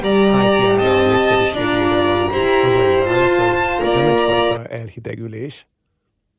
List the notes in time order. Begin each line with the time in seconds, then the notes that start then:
0.00 G3 G4 D5 A#5
0.77 C4 D#5 A5
1.52 D4 F4 D5 A#5
2.31 E4 G4 C5
3.04 F4 A5
3.79 A#3 D5 A#5